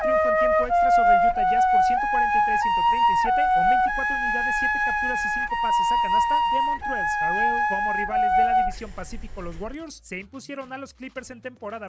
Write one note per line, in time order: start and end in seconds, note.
0.00 0.65 D#5
0.68 1.33 F5
1.33 1.96 F#5
1.96 2.61 G#5
2.61 3.25 A#5
3.25 3.87 F#5
3.87 5.48 G#5
5.49 6.78 A#5
6.81 8.09 G#5
8.09 8.73 F#5